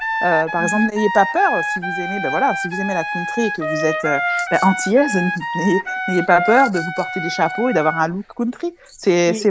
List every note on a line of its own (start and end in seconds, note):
0.00 0.45 A5
0.46 0.91 G#5
0.95 1.35 A#5
1.35 1.80 G#5
1.81 2.70 G5
2.70 3.59 G#5
3.59 4.03 D#5
4.03 4.46 F5
4.46 4.91 F#5
4.95 5.39 G#5
5.39 5.84 A#5
5.85 6.27 F#5
6.27 6.72 F5
6.72 8.07 F#5